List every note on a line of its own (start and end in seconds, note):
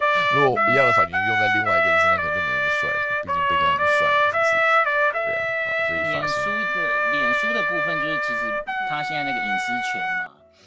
0.00 0.53 D5
0.55 1.09 E5
1.12 1.65 F#5
1.65 2.17 E5
2.17 3.25 D5
3.27 3.78 C#5
3.78 4.32 D5
4.32 4.85 E5
4.85 5.12 D5
5.13 6.21 E5
6.21 8.65 D5
8.66 10.27 F#5